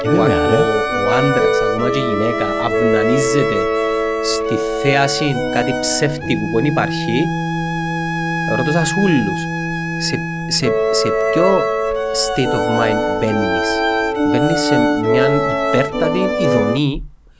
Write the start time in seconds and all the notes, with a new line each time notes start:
0.00 D4 A4 D5 F#5
0.45 C#4
0.90 B3 B4
1.37 A3
1.78 G#3 E4 E5
2.68 A3 C#5
4.45 F#5
5.30 B3 D#4 B4
6.20 E3 E4 G#5
10.59 A3 C#5 E5
11.94 F#5
12.38 B3 D4 A4
13.26 C#4 E4 G5
14.14 D4 F#5
15.01 A3 C#4 E5
15.91 B3 D4 D5
16.33 B3 G#4